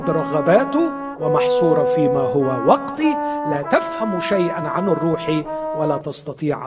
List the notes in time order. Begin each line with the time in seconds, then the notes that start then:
0.00 C#4
1.18 B3
2.38 C#4
3.01 D4
3.64 E4
5.44 D#4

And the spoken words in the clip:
برغباته ومحصورة فيما هو وقتي. لا تفهم شيئا عن الروح ولا تستطيع